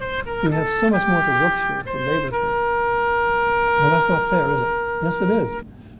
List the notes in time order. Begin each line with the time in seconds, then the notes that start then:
0.00 C5
0.26 A#4
0.51 A4
0.92 G4
1.85 C5
2.31 A#4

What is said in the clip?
We have so much more to work through, to labor through. Well, that's not fair, is it? Yes, it is.